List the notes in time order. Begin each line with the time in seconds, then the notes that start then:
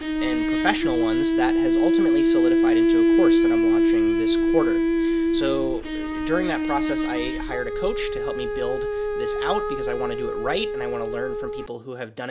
0.00 D#4
0.80 E4
5.84 D#4
7.49 G#4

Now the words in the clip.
and professional ones that has ultimately solidified into a course that I'm launching this quarter. So during that process, I hired a coach to help me build this out because I want to do it right and I want to learn from people who have done